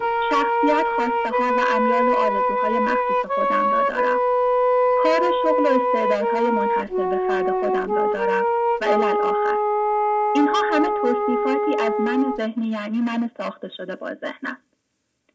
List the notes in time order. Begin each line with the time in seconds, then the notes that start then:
0.00 A#4
1.30 B4
3.26 C#5
3.95 B4
6.18 A#4
6.88 F#4
7.85 G#4
8.15 A#4
8.80 G#4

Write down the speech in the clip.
شخصیت خواسته ها و امیال و آرزوهای مخصوص خودم را دارم. کار و شغل و استعدادهای منحصر به فرد خودم را دارم و آخر. اینها همه توصیفاتی از من ذهنی یعنی من ساخته شده با ذهن است